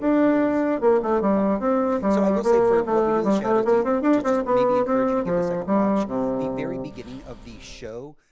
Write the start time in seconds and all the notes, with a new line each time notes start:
0.00 D4
0.80 A#3
1.02 A3
1.21 G3
1.59 C4
2.01 G3
2.43 A#3
2.85 A3
3.23 G3
3.42 A3
3.64 A#3
3.84 C4
4.01 D4
4.23 C4
4.45 B3
4.85 C4
5.24 F3
5.66 G3
6.07 C3